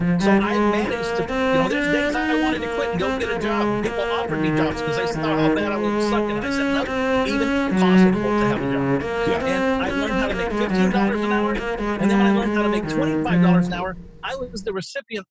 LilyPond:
\new Staff \with { instrumentName = "cello" } { \time 4/4 \tempo 4 = 140 f8 g8 gis4 ais4 c'4 | d'4 dis'4 ais4 c'8 ais8 | gis4 ais4 dis4 ais4 | dis4 gis2 cis'4 |
c'4 cis'4 fis4 gis4 | cis4 ais4 c'4 cis'8 c'8 | ais8 gis8 fis8 g8 gis4 ais8 gis8 | g4 gis4 dis4 f4 | }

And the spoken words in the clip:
So I managed to You know, there's days I wanted to quit and go get a job, and people offered me jobs because they saw how bad I was sucking. And I said, nope, even possible to have a job. Yeah. And I learned how to make $15 an hour. And then when I learned how to make $25 an hour, I was the recipient